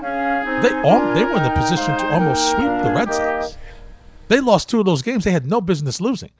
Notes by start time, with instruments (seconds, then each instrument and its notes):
0.00 bassoon C#4, clarinet C#4, oboe G#4, flute F5
0.42 bassoon C4, clarinet D#4, flute G#5
0.86 bassoon D4, clarinet F4, oboe A#4
1.28 bassoon D#4, clarinet D#4, flute G5
1.75 bassoon G#3, oboe C5, flute F5
1.97 flute G5
2.09 flute G#5
2.17 bassoon A#3, oboe A#4, flute G5
2.61 bassoon A#2, clarinet D4, flute F5
2.86 oboe G#4
3.05 bassoon D#3, clarinet A#3, oboe G4, flute D#5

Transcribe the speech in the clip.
they all, they were in the position to almost sweep the Red Sox. They lost two of those games they had no business losing.